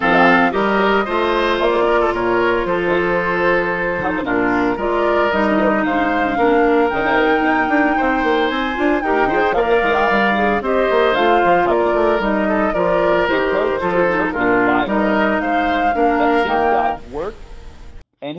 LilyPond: <<
  \new Staff \with { instrumentName = "flute" } { \time 4/4 \tempo 4 = 113 f''4 dis''2 d''4 | cis''4 c''2. | ais'4 d''4 dis''4 f''4~ | f''4 g''2. |
gis''4 g''4 f''2 | dis''4 f''4 d''4 dis''4 | d''4 c''2 ais'4 | dis''4 f''2 g''4 | }
  \new Staff \with { instrumentName = "oboe" } { \time 4/4 a'4 ais'4 c''4. ais'16 a'16 | ais'4 a'2. | f'4 ais'2 c''4 | ais'2. c''4~ |
c''4 ais'8 c''8 d''2 | c''2 ais'4. a'8 | ais'2 a'4 f'4 | ais'4 c''4 ais'2 | }
  \new Staff \with { instrumentName = "clarinet" } { \time 4/4 c'4 g'4 f'2~ | f'2.~ f'8 dis'8 | d'4 f'4 dis'2 | d'4 dis'2.~ |
dis'8 f'8 g'8 gis'8 ais'4. gis'8 | g'4 f'2 dis'4 | f'4 g'4 f'8 dis'8 d'4 | dis'2 d'4 ais4 | }
  \new Staff \with { instrumentName = "bassoon" } { \time 4/4 f4 g4 a4 ais4 | ais,4 f2. | ais,4 gis4 g4 gis4 | ais4 dis4 dis'8 d'8 c'8 ais8 |
c'8 d'8 dis'4 ais8 gis8 g4 | c'8 ais8 a8 f8 ais8 a8 g4 | f4 dis4 f4 ais,4 | g4 gis4 ais4 dis4 | }
>>